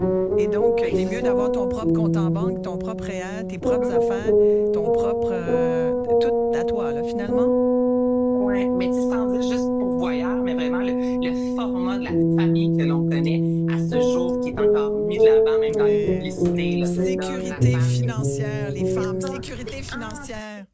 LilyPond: \new Staff \with { instrumentName = "tuba" } { \time 4/4 \tempo 4 = 99 fis8 gis8 ais8 fis8 b4 e4 | fis2 b8 ais8 gis4 | ais4 b4 ais2 | b1~ |
b1 | e2. b4 | gis4 a4 gis8 fis8 f4 | fis4 b,4 cis4 fis4 | }